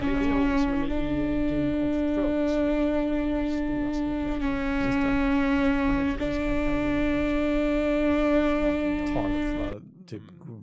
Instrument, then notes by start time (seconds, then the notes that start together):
viola
0.00 C#4
0.88 D4
4.40 C#4
6.18 D4